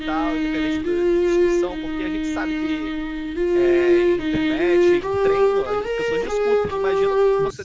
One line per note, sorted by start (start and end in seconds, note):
0.00 0.83 D#4
0.84 1.67 F4
1.69 3.35 D#4
3.35 4.19 F4
4.19 4.58 D#4
4.58 5.00 F4
5.02 5.64 G4
5.65 5.84 G#4
5.84 6.26 A#4
6.27 6.69 G#4
6.70 7.50 G4